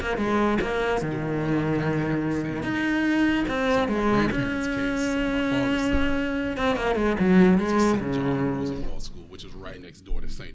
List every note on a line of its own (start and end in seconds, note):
0.00 0.17 A#3
0.17 0.58 G#3
0.61 1.01 A#3
1.01 2.62 D#3
2.62 3.44 D#4
3.47 3.88 C4
3.88 4.29 G#3
4.31 6.57 C#4
6.57 6.76 C4
6.76 6.95 A#3
6.95 7.16 G#3
7.19 7.58 F#3
7.58 7.99 G#3
8.00 8.82 C#3